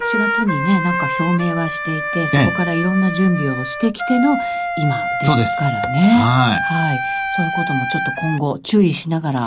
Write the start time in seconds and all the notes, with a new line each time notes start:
0.00 A#4
0.47 C5
1.38 D5
3.99 F5
6.53 G5
8.15 G#5